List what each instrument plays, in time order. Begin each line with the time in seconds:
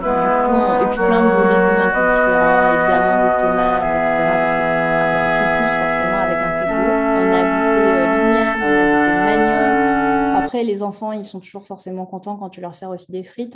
0.00 bassoon G#3, clarinet B3, oboe E4, flute B4
0.51 oboe D#4
0.95 clarinet F#3, bassoon A#3, oboe F#4, flute C#5
1.92 bassoon B3, clarinet B3, flute D#5
2.89 bassoon B2
3.79 bassoon E3, oboe G#4, flute E5
6.66 bassoon A3, clarinet C#4, oboe A4
8.58 bassoon D3, clarinet D4, flute F#5
9.54 clarinet C#4